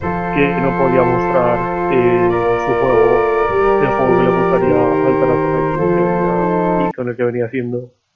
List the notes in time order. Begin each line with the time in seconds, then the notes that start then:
0.00 F3 F4 A4 C5
2.29 A#3 A#4 D5
2.90 A3
3.48 G3 G4
4.04 F3
4.60 D#3 C5
5.74 F3 F4 A4
6.37 D#4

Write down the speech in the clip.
que no podía mostrar eh, su juego, el juego que le gustaría al Tarazona y con el que venía y con el que venía haciendo